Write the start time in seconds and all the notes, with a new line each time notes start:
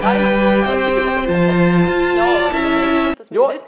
0.00 G3 G4 B4 G5
0.65 C4 C5
1.25 F3 F4 A5
1.87 F4
2.24 D5
2.51 C#4 E4 E5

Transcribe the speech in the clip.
Jajamän. Nej, jag tycker det var helt fantastiskt. Ja, det var så enkelt och Ja, smidigt.